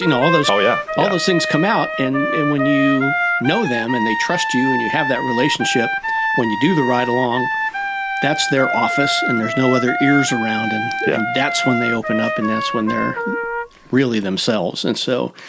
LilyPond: \new Staff \with { instrumentName = "trumpet" } { \time 4/4 \tempo 4 = 140 ais'8 c''8 d''4 dis''2~ | dis''4 d''4 dis''4 f''4 | g''8 gis''8 ais''4 a''2 | ais''4 g''4 a''4 ais''4~ |
ais''4 a''4 g''2 | f''2 e''4 f''4 | g''2 f''2 | dis''4 cis''4 c''8. ais'4~ ais'16 | }